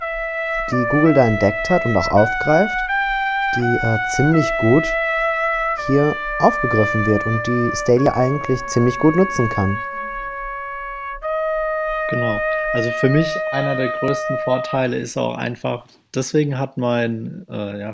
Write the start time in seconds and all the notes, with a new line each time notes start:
0.00 E5
0.72 D5
1.05 E5
2.16 F#5
2.88 G5
3.61 F#5
4.33 E5
5.76 D5
7.96 C#5
11.21 D#5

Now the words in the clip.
die Google da entdeckt hat und auch aufgreift, die äh, ziemlich gut hier aufgegriffen wird und die Stadia eigentlich ziemlich gut nutzen kann. Genau. Also für mich einer der größten Vorteile ist auch einfach, deswegen hat mein äh, ja,